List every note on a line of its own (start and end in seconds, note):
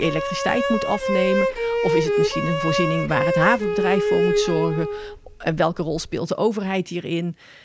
0.00 1.00 C#5
1.00 1.52 C5
1.55 2.06 A#4
2.06 2.30 G#4
2.30 3.08 C#5
3.09 3.59 C5
3.59 5.14 G#4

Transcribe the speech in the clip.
elektriciteit moet afnemen? Of is het misschien een voorziening waar het havenbedrijf voor moet zorgen? En welke rol speelt de overheid hierin?